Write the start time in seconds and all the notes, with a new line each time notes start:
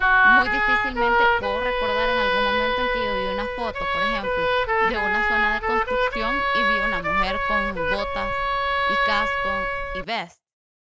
0.00 F#4
0.44 G#4
0.95 A#4
1.41 B4
3.74 C#5
4.23 B4
4.67 A4
4.94 G#4
5.61 A4
5.87 B4
6.11 C#5
7.03 D5
7.25 C#5
7.75 B4
7.97 C#5